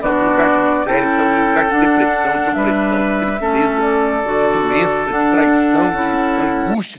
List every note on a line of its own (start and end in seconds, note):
0.00 0.85 B3
0.00 0.86 D4
0.00 0.86 F#4
0.00 0.86 D5
0.86 1.71 C#4
0.86 1.69 E4
0.86 2.55 A4
0.86 1.70 G5
1.69 3.38 D4
1.69 2.55 D4
1.69 2.53 F#5
2.53 3.40 G3
2.53 3.40 B4
2.53 3.80 E5
3.38 4.24 A3
3.38 4.23 C#4
3.38 6.74 A4
3.81 5.07 D5
4.24 5.08 D3
4.24 5.08 F#4
5.08 5.92 D4
5.08 6.74 F#5
5.92 6.74 C#4
5.92 6.74 E4